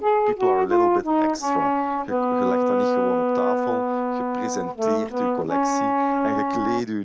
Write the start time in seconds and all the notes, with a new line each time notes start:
0.00 G#4
0.35 F#4
0.66 F4
1.02 D#4
1.37 C#4
2.06 B3
4.75 A3
5.10 B3
5.45 C#4